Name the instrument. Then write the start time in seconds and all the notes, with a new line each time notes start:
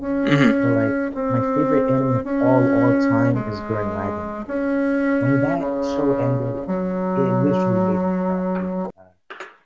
bassoon
0.00 C#4
1.14 C4
2.24 C#4
3.33 G#3
4.47 C#4
5.59 C#3
6.66 F#3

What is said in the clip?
hmm but like my favorite anime of all all time is Gurren Lagann. When that show ended, it literally made me cry. Really, uh,